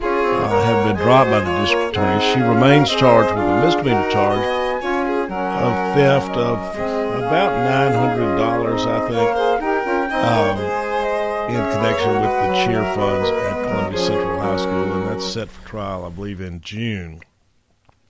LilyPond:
<<
  \new Staff \with { instrumentName = "flute" } { \time 4/4 \tempo 4 = 125 cis''4 fis''4 gis''2 | fis''4 f''4 dis''4 f''4 | fis''4 gis''2 fis''4~ | fis''4 dis''2 f''4~ |
f''4 dis''8 cis''8 dis''4 f''4 | g''2 gis''4 dis''4 | e''4 fis''4. e''8 dis''4~ | dis''4 cis''4 ais'2 | }
  \new Staff \with { instrumentName = "violin" } { \time 4/4 gis'4 cis''4 c''4 cis''4 | gis'4. ais'8 c''4 f'4 | ais'4 dis''4 cis''8 gis'8 ais'4~ | ais'2 gis'2~ |
gis'2. cis''8 c''8 | ais'4 dis''8 cis''8 c''2 | cis''4. b'4 ais'8 b'4~ | b'8 ais'8 gis'4 fis'2 | }
  \new Staff \with { instrumentName = "saxophone" } { \time 4/4 f'4 ais'4 gis'8 fis'8 f'4 | dis'4 f'8 fis'8 gis'2 | fis'2 f'4 cis'4~ | cis'2 c'4 cis'4~ |
cis'8 dis'8 f'4 dis'4 ais'8 gis'8 | g'8 f'8 dis'4 gis'2~ | gis'4 fis'2. | b4 cis'2. | }
  \new Staff \with { instrumentName = "bassoon" } { \time 4/4 cis'8 c'8 ais4 gis4. ais8 | c'4 cis'4 c'4 d'4 | dis'4 b4 cis'4 fis4~ | fis2 gis4 cis4~ |
cis4 cis'4 c'4 ais4 | dis'8 cis'8 c'8 ais8 gis2 | cis'8 b8 ais8 gis8 fis4 b8 ais8 | gis8 fis8 f4 fis2 | }
>>